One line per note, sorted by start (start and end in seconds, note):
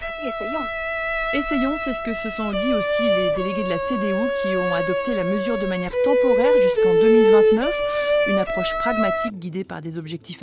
0.01 2.52 E5
2.52 3.36 D5
3.36 5.90 C#5
5.92 6.75 B4
6.75 7.60 A4
7.61 8.45 D5
8.46 9.30 E5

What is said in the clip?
essayons. Essayons, c'est ce que se sont dit aussi les délégués de la CDU qui ont adopté la mesure de manière temporaire jusqu'en 2029, une approche pragmatique guidée par des objectifs